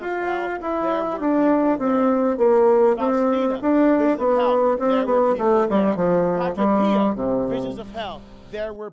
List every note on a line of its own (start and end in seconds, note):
0.00 0.59 F4
0.61 1.20 E4
1.20 1.78 D4
1.78 2.37 C4
2.37 2.96 A#3
2.98 3.58 C4
3.61 4.18 D4
4.18 4.77 B3
4.78 5.05 C4
5.05 5.35 B3
5.38 5.67 A3
5.69 5.95 G3
5.95 6.55 F3
6.55 7.14 G3
7.14 7.74 C3